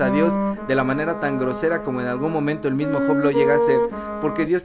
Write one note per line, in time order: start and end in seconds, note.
0.00 0.55 G3
0.55 2.79 G#3
2.79 3.32 C#4
3.32 3.88 A#3
3.90 4.46 G#3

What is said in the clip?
a Dios de la manera tan grosera como en algún momento el mismo Job lo llega a hacer, porque Dios